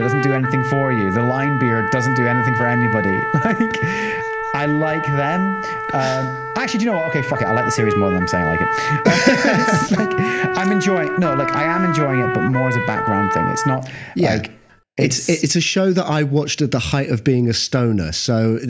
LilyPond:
\new Staff \with { instrumentName = "trumpet" } { \time 4/4 \tempo 4 = 139 g'4 a'2.~ | a'1~ | a'1~ | a'1 |
b'4 a'4 gis'4 a'4~ | a'4 b'4 a'4 fis'4~ | fis'2 e'2 | fis'4 b'4 a'2 | }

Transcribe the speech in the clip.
It doesn't do anything for you. The line beard doesn't do anything for anybody. Like I like them. Um, actually, do you know what? Okay, fuck it. I like the series more than I'm saying I like it. it's like I'm enjoying. No, like I am enjoying it, but more as a background thing. It's not Yeah. like It's it's a show that I watched at the height of being a stoner, so